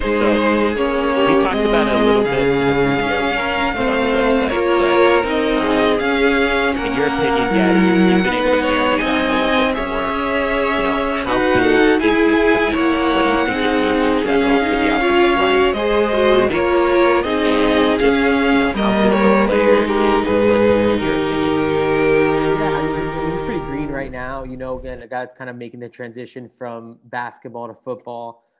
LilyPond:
<<
  \new Staff \with { instrumentName = "violin" } { \time 4/4 \tempo 4 = 80 c''4 cis''4 dis''4 f''4~ | f''2 cis''4 dis''4 | f''4 fis''2. | gis''4 e''2 fis''4 |
gis''4 fis''2 f''4~ | f''4 dis''4 cis''4 dis''4 | f''4 dis''8 cis''8 b'8 ais'8 b'4 | ais'1 | }
  \new Staff \with { instrumentName = "violin" } { \time 4/4 gis'4. g'8 gis'2~ | gis'8 ais'8 c''4 ais'4. gis'8~ | gis'4 ais'2 b'8 cis''8 | dis''4 cis''2 b'8 a'8 |
gis'4 cis''4 gis'2 | cis''4 c''4 ais'4 gis'4~ | gis'4 ais'4 gis'8 g'8 gis'4 | g'1 | }
  \new Staff \with { instrumentName = "viola" } { \time 4/4 dis'4 cis'4 c'4 cis'4~ | cis'4 c'4 f'4 dis'4 | cis'2 e'4 dis'4~ | dis'4 gis'2 fis'4 |
e'2 dis'4 cis'8 dis'8 | f'8 fis'8 gis'8 fis'8 f'4 dis'4 | cis'4 ais4 dis'2~ | dis'1 | }
  \new Staff \with { instrumentName = "cello" } { \time 4/4 gis4 ais4 gis4 cis4 | cis'4 a4 ais4 c'4 | cis'4 ais4 fis4 b4 | c'4 cis'2 dis'4 |
e'4 ais4 c'4 cis'4~ | cis'4 gis4 ais4 c'4 | cis'4 g4 gis4 gis,4 | dis1 | }
>>